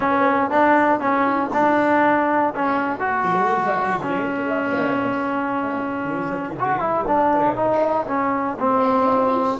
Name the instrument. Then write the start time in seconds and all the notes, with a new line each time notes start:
trombone
0.00 C#4
0.50 D4
0.99 C#4
1.53 D4
2.55 C#4
2.99 F#4
4.02 C#4
6.59 F#4
6.79 E4
7.07 D4
7.55 D#4
8.07 C#4
8.59 C4